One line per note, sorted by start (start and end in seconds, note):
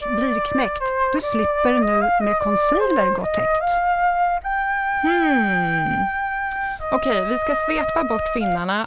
0.00 0.80 D5
0.80 1.20 C5
1.21 1.81 D5
1.81 2.01 D#5
2.01 2.20 F5
2.20 2.40 D#5
2.40 2.79 D5
2.79 3.19 C5
3.22 3.60 D#5
3.60 4.40 F5
4.43 6.79 G5
6.79 8.39 D#5
8.39 8.59 F5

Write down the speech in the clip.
blir knäckt. Du slipper nu med concealer gå täckt. Hmm. Okej, vi ska svepa bort finnarna